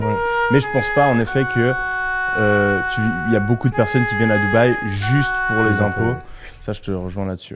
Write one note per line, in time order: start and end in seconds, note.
0.00 0.61 A#4
0.61 1.24 G#4
1.25 3.72 F#4
3.72 4.97 G#4
5.01 6.26 F#4